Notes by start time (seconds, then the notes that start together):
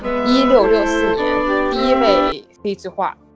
0.00 G#3 B3 B4 E5
0.58 A3 E4 A4 C5
1.16 B3 D4 D5
1.46 G4
1.73 C4 E5
2.03 B3 D4